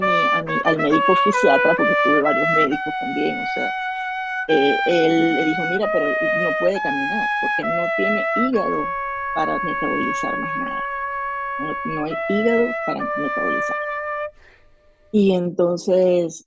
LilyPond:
\new Staff \with { instrumentName = "trumpet" } { \time 4/4 \tempo 4 = 134 d''4 cis''8 d''16 e''16 cis''4 b'4 | d''4 e''4 fis''2~ | fis''2 g''4 fis''4~ | fis''4 dis''2 gis''4~ |
gis''4 e''2 cis''4~ | cis''1~ | cis''2. e''4~ | e''4 d''2. | }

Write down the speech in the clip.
mi, a mi, al médico fisiatra, porque tuve varios médicos también, o sea, eh, él le dijo, mira, pero no puede caminar porque no tiene hígado para metabolizar más nada. No, no hay hígado para metabolizar. Y entonces